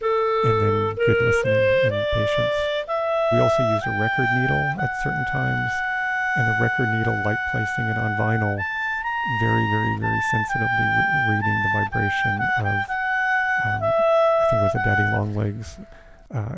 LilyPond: \new Staff \with { instrumentName = "clarinet" } { \time 4/4 \tempo 4 = 126 a'2 ais'4 c''4 | d''2 e''2 | g''2 fis''2~ | fis''1~ |
fis''2 a''4 ais''4~ | ais''4 a''4 g''2 | a''4 g''4 fis''8 g''8 fis''4~ | fis''4 e''2 fis''4 | }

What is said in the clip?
and then good listening and patience. We also used a record needle at certain times and the record needle, like placing it on vinyl, very, very, very sensitively re- reading the vibration of, um, I think it was a daddy long legs uh,